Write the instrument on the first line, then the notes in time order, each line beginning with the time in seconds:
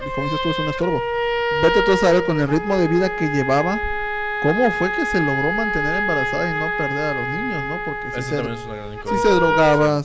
oboe
0.00 C5
0.81 A#4
2.46 G#4
9.06 A#4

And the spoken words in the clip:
como dices tú, es un estorbo. Vete tú a saber con el ritmo de vida que llevaba, cómo fue que se logró mantener embarazada y no perder a los niños, ¿no? Porque si Eso se, también es una gran si se drogaba,